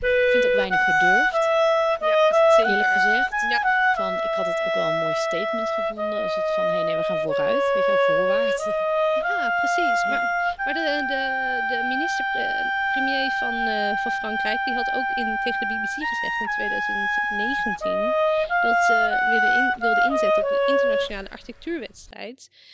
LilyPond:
\new Staff \with { instrumentName = "clarinet" } { \time 4/4 \tempo 4 = 91 b'4 fis''4 e''4 dis''8 e''8 | fis''4 gis''8 fis''8 e''2~ | e''4 dis''2 cis''4~ | cis''4 dis''4 f''2 |
g''1~ | g''1~ | g''16 ais''8. gis''2 dis''4 | f''4 fis''4 f''8 dis''8 cis''4 | }